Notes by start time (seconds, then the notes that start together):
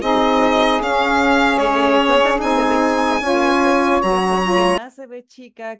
0.00 C4 D#4 G#4 D#5
0.81 C#4 F5
1.58 C#5
2.40 C4 D#4 G#5
3.20 C#4 F4 C#5
4.02 F#3 F#4 A#5
4.42 F4